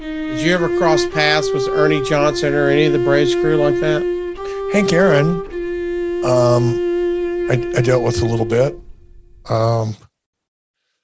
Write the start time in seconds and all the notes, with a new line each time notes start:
0.00 D#4
0.56 F4
1.11 G4
2.17 F4
4.36 G4
5.51 F4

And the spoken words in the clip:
Did you ever cross paths with Ernie Johnson or any of the Braves crew like that? Hank Aaron, um, I, I dealt with a little bit. Um,